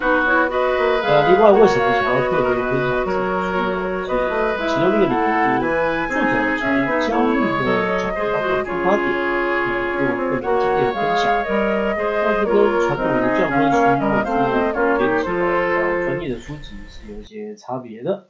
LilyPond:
<<
  \new Staff \with { instrumentName = "flute" } { \time 4/4 \tempo 4 = 118 b'8 cis''8 dis''4 f''4 fis''8 f''8 | dis''2 cis''2 | dis''4 e''4 fis''4 gis''4~ | gis''4 e''4 cis''4 dis''4~ |
dis''4 cis''2.~ | cis''8 fis''4 f''4 dis''4.~ | dis''8 cis''4 dis''4 f''4 dis''8 | f''8 dis''8 cis''4 c''2 | }
  \new Staff \with { instrumentName = "oboe" } { \time 4/4 fis'4 b'2 cis''4~ | cis''8 b'16 ais'16 b'4 ais'2 | b'2 a'4 b'4 | gis'2 cis''2 |
c''4 gis'2.~ | gis'8 cis''2. c''8~ | c''8 ais'4. gis'4 cis''8 ais'8 | c''4 f'8 g'8 a'2 | }
  \new Staff \with { instrumentName = "clarinet" } { \time 4/4 dis'8 e'8 fis'4 gis'4 fis'4~ | fis'1~ | fis'4 e'2. | dis'4 cis'8 dis'8 e'4 a'4 |
gis'8 fis'8 f'2.~ | f'8 fis'4 gis'4 ais'4 gis'8~ | gis'8 f'4 dis'4 cis'4. | c'4 cis'8 dis'8 f'2 | }
  \new Staff \with { instrumentName = "bassoon" } { \time 4/4 b4. ais8 gis4 ais4 | b4 b,4 fis2 | b8 a8 gis4 a4 e4 | c'4 cis'8 b8 a8 gis8 fis4 |
gis4 cis2~ cis8 cis'8 | c'8 ais4 gis4 g4 gis8~ | gis8 ais4 c'4 cis'8 ais8 g8 | a4 ais4 f2 | }
>>